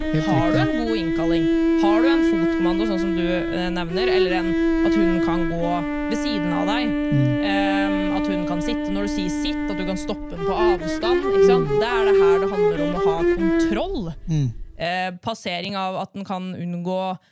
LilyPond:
\new Staff \with { instrumentName = "viola" } { \time 4/4 \tempo 4 = 139 dis'2 e'2~ | e'1~ | e'4 fis'4 e'2~ | e'4 d'2.~ |
d'1~ | d'1 | g'8 f'8 dis'8 f'8 g'4 gis'8 g'8~ | g'4 gis'8 d'8 g'8 f'8 e'4 | }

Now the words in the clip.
Helt har du en god innkalling, har du en fotkommando, sånn som du eh, nevner, eller en, at hunden kan gå ved siden av deg, ehm, at hunden kan sitte når du sier sitt, at du kan stoppe den på avstand. Ikke sant? Det er det her det handler om å ha kontroll. Eh, passering av at den kan unngå